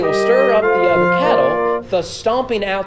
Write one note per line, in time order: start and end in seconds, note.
0.00 0.60 G3
0.00 0.62 G4
0.00 0.62 A#4
0.00 0.61 D#5
0.60 0.90 A3
0.60 1.83 F4
0.60 1.54 C5
0.60 1.22 F5
0.94 1.22 F3
1.22 1.83 A#3
1.22 1.83 D5
1.54 1.84 A#4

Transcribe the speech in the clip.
will stir up the other cattle, thus stomping out